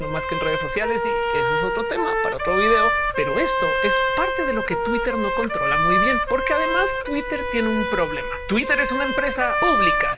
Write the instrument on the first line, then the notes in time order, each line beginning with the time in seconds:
oboe
0.00 C5
0.81 A#4
1.95 A4
2.38 D5
3.13 C5
4.69 A#4
5.08 C5
5.49 D5
6.26 C5
7.04 B4
8.62 C5
9.39 D5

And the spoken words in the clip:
no más que en redes sociales. Y eso es otro tema para otro video. Pero esto es parte de lo que Twitter no controla muy bien, porque además Twitter tiene un problema. Twitter es una empresa pública.